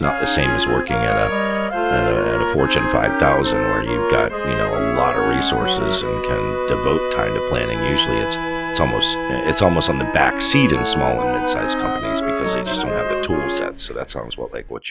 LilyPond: <<
  \new Staff \with { instrumentName = "flute" } { \time 4/4 \tempo 4 = 140 f''4 gis''4 f''4 dis''4 | f''4 cis''4 c''4 ais'4 | c''4 cis''4 dis''4 e''4 | fis''4. e''8 dis''2~ |
dis''2 gis''2~ | gis''1~ | gis''4 fis''2 gis''8 fis''8 | e''4 dis''8 e''16 fis''16 dis''4 cis''4 | }
  \new Staff \with { instrumentName = "oboe" } { \time 4/4 gis'2 cis''2 | c''4 ais'4 gis'4 g'4 | a'4 ais'4 c''4 cis''4~ | cis''4 b'8 ais'8 b'2~ |
b'1~ | b'1 | cis''2 b'4 dis''4~ | dis''8 cis''4 c''16 ais'16 c''4 gis'4 | }
  \new Staff \with { instrumentName = "clarinet" } { \time 4/4 cis'8 dis'8 f'4 ais'2 | f'2 dis'2~ | dis'4 f'4 gis'2 | cis'4 fis'2.~ |
fis'2 e'2~ | e'1~ | e'2 dis'2 | e'8 gis'8 a'8 dis'8 gis'8 fis'8 f'4 | }
  \new Staff \with { instrumentName = "bassoon" } { \time 4/4 cis4 cis'8 c'8 ais8 gis8 g4 | a4 ais4 c'4 cis'4 | c'4 ais4 gis4 cis'8 b8 | ais8 gis8 fis4 b2~ |
b2 e2~ | e2 e'4~ e'16 dis'8. | cis'8 b8 a4 b4 c'4 | cis'4 fis4 gis4 cis4 | }
>>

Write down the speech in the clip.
not the same as working at a at a, at a Fortune 5000 where you've got, you know, a lot of resources and can devote time to planning. Usually it's, it's almost, it's almost on the back seat in small and mid-sized companies because they just don't have the tool set. So that sounds what, like what